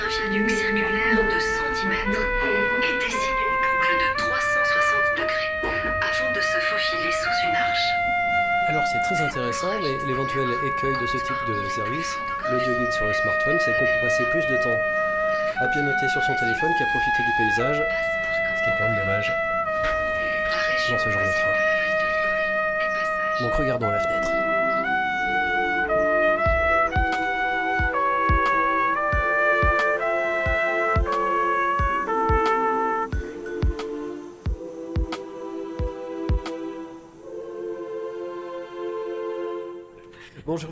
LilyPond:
\new Staff \with { instrumentName = "trumpet" } { \time 4/4 \tempo 4 = 58 a'2 b'4 c''4 | d''4 dis''2 f''4~ | f''4 cis''2. | dis''2. fis''4 |
gis''4 e''2 dis''4~ | dis''2. e''4 | fis''4 dis''8 e''8 fis''4 cis''4 | d''4 e''4 cis''4 a'4 | }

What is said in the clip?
un viaduc circulaire de 110 mètres et dessine une boucle de 360 degrés avant de se faufiler sous une arche. Alors c'est très intéressant, mais l'éventuel écueil de ce type de service, l'audio guide sur le smartphone, c'est qu'on peut passer plus de temps à pianoter sur son téléphone qu'à profiter du paysage, ce qui est quand même dommage. Dans ce genre de train. Donc regardons la fenêtre. Bonjour